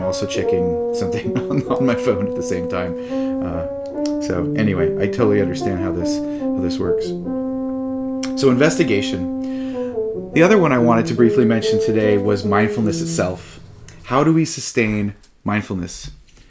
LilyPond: \new Staff \with { instrumentName = "tuba" } { \time 4/4 \tempo 4 = 145 cis'4 ais2 fis4 | b2.~ b8 c'8~ | c'8 cis'4 d'4 d4 g8~ | g8 c'4 f'8 e'8 d'4 c'8~ |
c'8 a8 f8 c'2~ c'8~ | c'2.~ c'8 b8 | a8 fis8 b4 e4 gis4 | a4 b4 gis4 e4 | }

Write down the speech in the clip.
also checking something on, on my phone at the same time. Uh, so anyway, I totally understand how this how this works. So, investigation. The other one I wanted to briefly mention today was mindfulness itself. How do we sustain mindfulness?